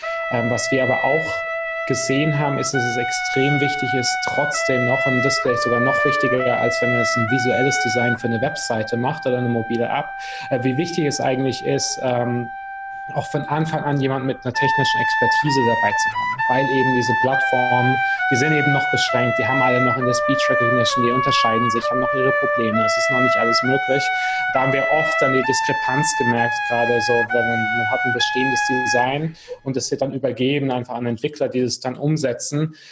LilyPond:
\new Staff \with { instrumentName = "trumpet" } { \time 4/4 \tempo 4 = 66 e''2. fis''4~ | fis''4 e''4 d''4 e''4 | fis''4 g''2.~ | g''1 |
a''4 ais''8 a''16 b''16 a''4 g''4 | fis''4 e''4 d''4 cis''4 | d''4 e''4 fis''4 e''4 | a''4 gis''4 fis''4 gis''4 | }